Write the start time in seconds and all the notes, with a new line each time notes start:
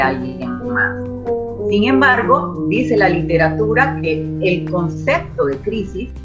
0.00 F#3
0.60 B3
1.24 A#3
1.58 G#3
1.88 G3
2.22 F3
2.53 D#3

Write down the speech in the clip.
alguien más. Sin embargo, dice la literatura que el concepto de crisis